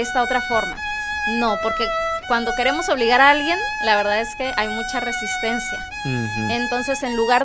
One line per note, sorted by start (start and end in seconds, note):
0.00 0.74 F#5
0.76 1.47 G#5
1.47 2.21 E5
2.22 2.96 F#5
2.96 4.43 G#5
4.43 5.91 F#5
5.91 7.02 G#5
7.05 7.42 A#5